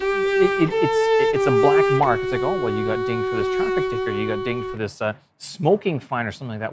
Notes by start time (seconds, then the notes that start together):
0.00 G4
0.70 A4
1.34 G4
2.04 F#4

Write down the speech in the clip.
it, it, it's it's a black mark. It's like, oh well, you got dinged for this traffic ticket, or you got dinged for this uh, smoking fine, or something like that.